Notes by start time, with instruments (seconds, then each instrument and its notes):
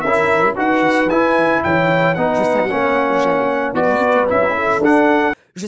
0.00 tuba C#4, horn A#4, trumpet E5
0.06 trombone E4
0.55 tuba D#4, trombone F#4, horn B4, trumpet F#5
1.09 tuba E4, trombone E4, trumpet G#5
1.63 tuba E3, horn C#5, trumpet G5
2.14 tuba B3, trombone D#4, horn B4, trumpet F#5
2.69 tuba A#3, trombone C#4, horn C#5
3.73 tuba B3, trombone F#4, horn B4, trumpet D5
4.28 tuba C#4, trombone E4, trumpet E5
4.55 horn A4
4.79 tuba D4, trombone D4, trumpet F#5